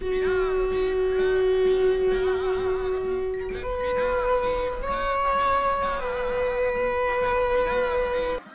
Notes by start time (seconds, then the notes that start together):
0.01 F#4
3.62 B4
4.82 C#5
6.00 B4